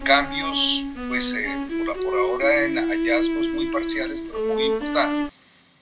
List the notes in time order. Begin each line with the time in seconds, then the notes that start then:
0.00 C#4
0.95 B3
1.44 C#4
1.69 E4
1.95 F#4
2.41 E4
4.32 A3
4.80 D4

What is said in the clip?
cambios, pues eh, por, por, ahora en hallazgos muy parciales, pero muy importantes.